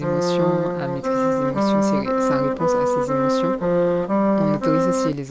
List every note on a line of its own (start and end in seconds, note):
0.00 1.02 F3
1.02 1.53 C4
1.54 2.04 G3
2.04 2.55 C4
2.58 3.07 B3
3.07 3.58 C4
3.59 4.07 F3
4.07 4.59 G3
4.60 5.11 C4